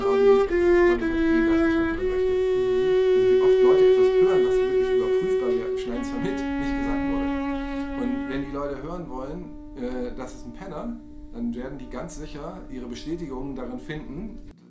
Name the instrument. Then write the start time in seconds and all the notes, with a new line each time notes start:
viola
0.00 G4
0.49 F4
1.00 E4
1.98 F#4
5.93 C#4
8.61 D4